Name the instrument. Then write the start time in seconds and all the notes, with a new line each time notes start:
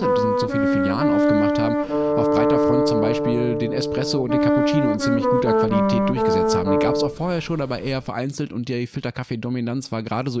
bassoon
0.00 B3
0.47 C#4
0.98 D4
1.87 D3
4.27 D4
4.98 C#4
5.20 B3
5.43 A3
5.69 G3
6.14 A3
6.63 D3